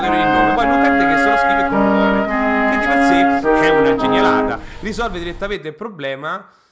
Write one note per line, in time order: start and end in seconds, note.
0.00 0.58 G#3
0.00 0.57 D#4
0.00 0.58 C5
0.00 0.56 F#5
0.56 1.13 C#3
0.56 2.27 C#4
0.56 1.71 G#4
0.56 1.70 F5
1.13 1.70 C#4
1.71 2.26 G3
1.71 2.27 A#4
1.71 2.85 D#5
2.26 2.82 G#3
2.26 2.83 C4
2.26 3.42 G#4
2.84 3.40 C#3
2.84 3.42 C#4
2.84 3.41 F5
3.41 3.98 D#3
3.41 3.71 D#4
3.41 3.96 G4
3.41 3.99 A#4
3.71 3.96 C#4
3.96 4.55 G#2
3.96 4.53 C4
3.96 4.52 D#4
3.96 4.55 G#4